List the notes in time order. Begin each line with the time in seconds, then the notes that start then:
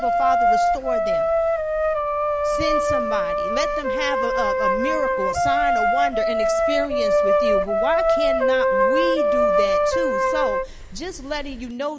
0.00 F5
0.83 E5
1.57 D#5
1.94 D5
3.83 C5
5.33 F5
6.11 E5
6.89 D5
7.66 E5
8.40 C5
9.15 D5
9.90 C5